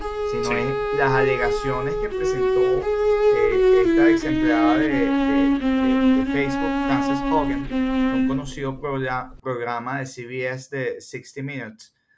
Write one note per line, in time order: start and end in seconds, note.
0.00 2.09 G#4
2.11 2.81 F#4
2.82 3.51 G#4
3.51 3.84 F#4
3.84 4.19 E4
4.21 4.89 D#4
4.89 5.59 C#4
5.60 6.26 C4
6.26 7.65 C#4
7.70 8.40 C4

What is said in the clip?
sino es las alegaciones que presentó eh, esta ex empleada de, de, de, Facebook, Frances Hogan, en un conocido programa de CBS de 60 Minutes